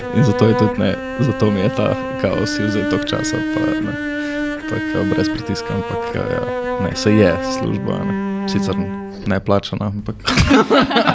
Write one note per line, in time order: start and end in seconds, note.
0.00 0.76 B3
0.76 2.30 C4
2.32 3.06 D4
3.06 3.83 D#4
3.83 4.60 D4
4.60 5.37 D#4
5.38 6.14 A#3
6.14 6.91 B3
6.92 7.67 C4
7.67 9.21 G3